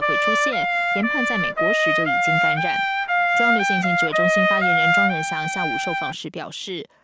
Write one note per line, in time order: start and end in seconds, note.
0.00 0.52 D5
0.52 1.02 F5
1.02 1.54 D5
1.56 2.05 D#5
2.05 2.55 F5
2.55 3.07 G5
3.07 3.59 F5
3.59 3.83 G5
3.83 4.08 F5
4.12 4.61 D#5
4.61 5.09 F5
5.09 6.12 G5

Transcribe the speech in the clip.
会出现研判，在美国时就已经感染。中央流行性指挥中心发言人庄仁祥下午受访时表示，